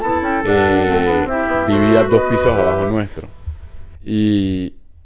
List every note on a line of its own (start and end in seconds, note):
0.00 0.21 B3
0.00 0.43 E4
0.00 1.26 A4
0.00 0.21 A5
0.21 0.42 C#4
0.21 0.44 G5
0.43 0.84 D4
0.43 0.86 D4
0.43 1.27 F#5
0.84 1.05 A3
0.84 1.05 C4
1.05 1.25 B3
1.05 1.28 D4
1.25 1.45 C4
1.25 1.68 E4
1.25 1.70 G4
1.25 2.11 E5
1.47 1.67 B3
1.67 2.09 A3
1.67 2.51 F#4
1.67 2.08 C5
2.08 2.50 B3
2.08 2.91 B4
2.08 2.53 D#5
2.50 2.92 E3
2.50 2.93 G4
2.50 2.95 E5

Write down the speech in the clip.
eh, vivía dos pisos abajo nuestro. Y